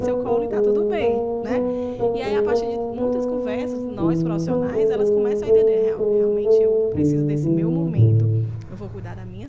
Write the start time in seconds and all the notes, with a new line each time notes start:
0.00 B3
0.26 A#3
0.50 G#3
1.00 A#3
1.48 B3
1.99 A#3
2.25 G#3
2.47 A#3
2.97 B3
3.99 E3
4.47 B3
4.73 A3
4.94 G#3
5.46 A3
5.97 G#3
6.44 A3
6.94 D3
7.42 E3
7.96 A2